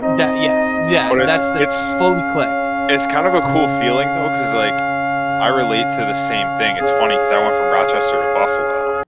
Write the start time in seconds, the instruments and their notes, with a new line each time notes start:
0.00 tuba C4, trombone D#4, horn G#4, trumpet D#5
1.14 trombone C#4, tuba C#4, trumpet F5
3.44 tuba C#3
6.79 tuba C#4, trombone G#4, horn C#5